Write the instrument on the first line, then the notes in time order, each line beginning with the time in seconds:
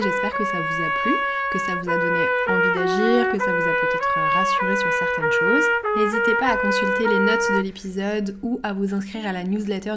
trumpet
0.00 B4
0.31 C#5
1.87 B4
2.46 A#4
2.76 F#4
3.39 B4
3.99 C#5
4.58 B4
5.21 A#4
5.83 G#4
6.12 A#4
6.44 B4
7.04 A#4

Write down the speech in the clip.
J'espère que ça vous a plu, que ça vous a donné envie d'agir, que ça vous a peut-être rassuré sur certaines choses. N'hésitez pas à consulter les notes de l'épisode ou à vous inscrire à la newsletter